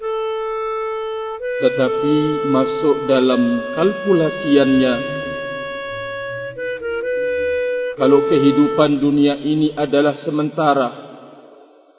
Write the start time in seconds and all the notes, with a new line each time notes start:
0.00 A4
1.39 B4
1.85 A4
3.28 C#5
6.56 B4
6.80 A#4
7.02 B4
7.97 A4